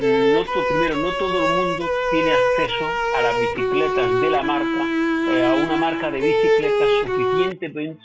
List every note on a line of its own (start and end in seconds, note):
0.00 0.44 A4
0.47 0.91 B4
0.92 1.80 C#5
1.80 2.67 B4
2.67 3.55 A#4
3.56 4.42 F#4
4.42 6.18 E4
6.20 6.62 A4
6.62 7.06 G#4
7.06 7.50 F#4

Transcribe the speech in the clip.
no primero, no todo el mundo tiene acceso a las bicicletas de la marca, eh, a una marca de bicicletas suficientemente,